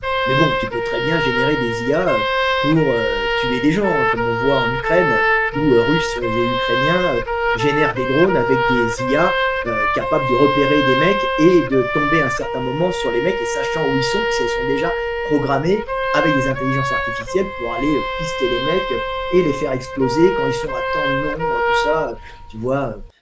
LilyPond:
\new Staff \with { instrumentName = "oboe" } { \time 4/4 \tempo 4 = 87 c''4 ais'2 c''4 | ais'4. a'8 ais'4 a'4 | ais'4 c''4. ais'8 a'8 c''8 | ais'4 c''4 d''8 c''4.~ |
c''4 d''4 ais'2~ | ais'2. c''4 | cis''4 c''2.~ | c''4 ais'4 c''4 ais'4 | }